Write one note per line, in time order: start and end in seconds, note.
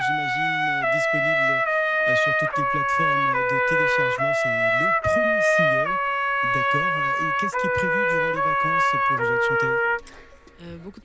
0.00 0.82 F#5
0.82 1.65 E5
1.65 2.48 D#5
2.52 3.33 C#5
3.33 4.17 B4
4.18 5.01 E5
5.02 5.85 D#5
5.85 7.52 C#5
7.53 8.35 B4
8.35 9.18 C#5
9.18 10.02 A#4